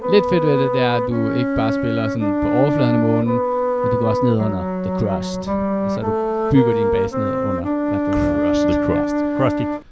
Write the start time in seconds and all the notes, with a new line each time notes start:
0.00 B3
1.09 C#4
2.18 D4
3.25 B3
4.38 F#3
5.45 G3
6.00 A3
6.54 A#3
7.11 C4
7.63 D4